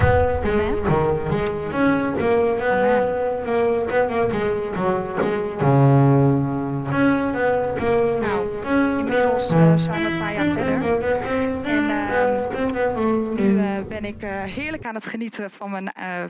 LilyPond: \new Staff \with { instrumentName = "double bass" } { \time 4/4 \tempo 4 = 139 b4 gis4 dis4 gis4 | cis'4 ais4 b2 | ais4 b8 ais8 gis4 fis4 | gis4 cis2. |
cis'4 b4 ais4 gis4 | cis'4 b4 e4 e'4 | d'8 c'8 ais8 b8 c'4 d'4 | b4 c'8 b8 a4 g4 | }